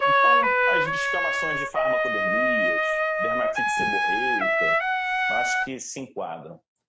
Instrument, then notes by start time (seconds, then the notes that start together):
trumpet
0.00 C#5
0.42 B4
0.85 C#5
1.74 D#5
3.54 G#5
4.40 E5
4.80 F#5